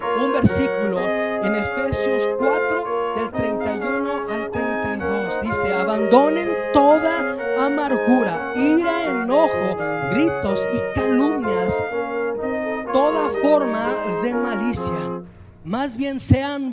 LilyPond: <<
  \new Staff \with { instrumentName = "trumpet" } { \time 4/4 \tempo 4 = 126 cis''4 fis''4 dis''4 f''4 | dis''4 f''4 cis''4 dis''8 f''16 fis''16 | f''8 cis''8 dis''8 gis''4 fis''4 f''8~ | f''8 dis''2 f''4 fis''8~ |
fis''8 gis''4 fis''4 f''4 dis''8~ | dis''8 f''4 fis''8 dis''2 | f''2 dis''4 cis''4 | dis''8 cis''8 c''4 ais'4 gis'4 | }
  \new Staff \with { instrumentName = "horn" } { \time 4/4 ais'8 c''8 cis''4 dis''4. cis''8 | c''2 ais'4 gis'4~ | gis'2~ gis'8 ais'8 c''8 cis''8~ | cis''4. c''4 cis''4.~ |
cis''8 c''4 ais'4 gis'8 ais'8 c''8~ | c''8 d''8 cis''2 c''8 ais'8 | c''4 ais'4. a'8 ais'4~ | ais'4 gis'4 f'2 | }
  \new Staff \with { instrumentName = "trombone" } { \time 4/4 f'4 ais'4 gis'2~ | gis'4 f'2 dis'4 | cis'4. dis'4 cis'8 dis'8 f'8 | cis'8 ais'4 gis'2 ais'8~ |
ais'8 dis'4 cis'8 dis'8 f'8 fis'8 gis'8~ | gis'2 ais'4 gis'8 fis'8 | f'8 dis'8 cis'4 dis'4 f'4 | dis'2 cis'4 c'4 | }
  \new Staff \with { instrumentName = "tuba" } { \time 4/4 ais4 fis4 c'4 cis'4 | gis4 a4 ais4 c'4 | cis'4. c'4 ais4 gis8~ | gis8 g4 gis4 cis'8 c'8 ais8~ |
ais8 gis4 ais8 c'8 cis'8 fis4 | f8 dis8 cis4 fis4 gis4 | a4 ais4 c'4 ais8 gis8 | g4 gis4 ais4 f4 | }
>>